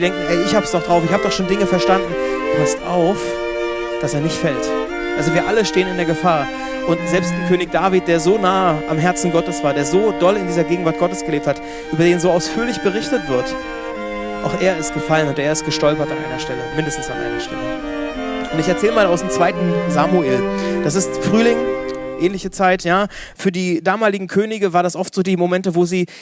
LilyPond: <<
  \new Staff \with { instrumentName = "violin" } { \time 4/4 \tempo 4 = 86 f''4. e''8 d''4 c''4 | d''2 dis''4 f''4 | g''2 gis''4 f''4~ | f''1~ |
f''4 g''2. | f''2 g''2~ | g''2 f''4 dis''4 | d''2 c''2 | }
  \new Staff \with { instrumentName = "violin" } { \time 4/4 d''4 c''4 ais'4 g'8 a'8 | ais'2~ ais'8 a'8 ais'4~ | ais'4 c''2 ais'4~ | ais'1~ |
ais'2. c''4~ | c''4 ais'2.~ | ais'4 dis''4. d''4 c''8~ | c''4 b'4 g'2 | }
  \new Staff \with { instrumentName = "viola" } { \time 4/4 a'4. g'8 f'4 dis'4 | f'2 dis'4 f'4 | dis'2. d'4~ | d'1~ |
d'4 dis'2.~ | dis'4 d'4 dis'2~ | dis'8 f'8 dis'8 d'8 c'8 d'8 dis'8 g'8 | gis'8 d'8 g'8 f'8 dis'2 | }
  \new Staff \with { instrumentName = "cello" } { \time 4/4 d'4 a4 ais4 c'4 | ais2 c'4 d'4 | dis'4 c'4 f4 ais4~ | ais1~ |
ais4 dis'4 d'4 c'8 ais8 | gis4 ais4 dis2 | dis'8 d'8 c'8 ais8 a8 b8 c'4 | f4 g4 c2 | }
>>